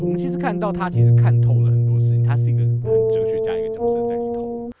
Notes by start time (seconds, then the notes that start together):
0.00 F3
0.93 A#2
2.84 A3
3.78 A#3